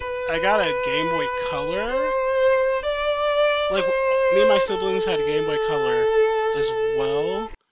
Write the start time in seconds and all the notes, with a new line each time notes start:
0.00 B4
1.89 C5
2.82 D5
3.75 C5
4.67 A4